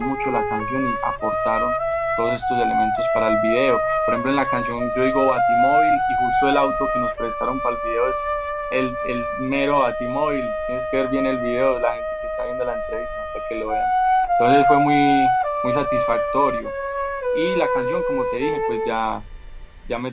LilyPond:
\new Staff \with { instrumentName = "flute" } { \time 4/4 \tempo 4 = 101 gis'4 cis''4 dis''4 e''4 | fis''4 e''4 dis''4 cis''4 | dis''4 f''4 fis''4 dis''4 | d''1 |
dis''1~ | dis''2. fis''4 | f''4 fis''4 d''2 | cis''4 b'2 a'4 | }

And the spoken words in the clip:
mucho la canción y aportaron todos estos elementos para el video. Por ejemplo, en la canción yo digo Batimóvil y justo el auto que nos prestaron para el video es el, el mero Batimóvil. Tienes que ver bien el video, la gente que está viendo la entrevista para que lo vean. Entonces fue muy, muy satisfactorio. Y la canción, como te dije, pues ya ya me